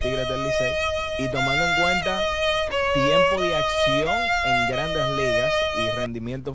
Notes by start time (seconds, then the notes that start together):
0.01 D#5
1.35 F5
2.02 D#5
2.71 C#5
3.37 D#5
4.06 F5
4.72 D#5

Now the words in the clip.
Tigres del Licey y tomando en cuenta tiempo de acción en grandes ligas y rendimiento